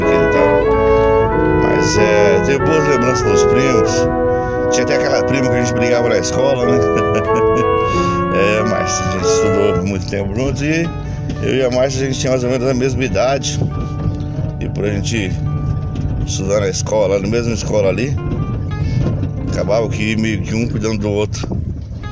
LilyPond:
<<
  \new Staff \with { instrumentName = "trumpet" } { \time 4/4 \tempo 4 = 93 b'4 cis''4 b'2 | a'4 gis'4 fis'2~ | fis'2~ fis'16 d''4 cis''8.~ | cis''4~ cis''16 d''4 e''4 fis''8.~ |
fis''1~ | fis''1~ | fis''1~ | fis''1 | }
  \new Staff \with { instrumentName = "horn" } { \time 4/4 e'8 d'8 cis'4 fis'4 gis'4 | fis'4. e'4. dis'4~ | dis'2~ dis'16 e'4.~ e'16~ | e'16 a'2.~ a'8.~ |
a'1~ | a'1~ | a'1~ | a'1 | }
  \new Staff \with { instrumentName = "trombone" } { \time 4/4 cis'8 b8 a2 gis4 | cis'4 b2.~ | b2.~ b16 a8 b16~ | b16 cis'4 fis'4 cis'4 d'8.~ |
d'1~ | d'1~ | d'1~ | d'1 | }
  \new Staff \with { instrumentName = "tuba" } { \time 4/4 gis4 a4 dis4 f4 | fis4 gis8. a16 b2~ | b2~ b16 gis4 a8.~ | a16 f4 fis4 a4 d8.~ |
d1~ | d1~ | d1~ | d1 | }
>>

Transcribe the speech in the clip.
é que ele tá. Mas é, tenho boas lembranças dos primos. Tinha até aquela prima que a gente brigava na escola, né? é, mas a gente estudou muito tempo juntos e eu e a Márcia a gente tinha mais ou menos a mesma idade. E por a gente estudar na escola, na mesma escola ali, acabava que meio que um cuidando do outro,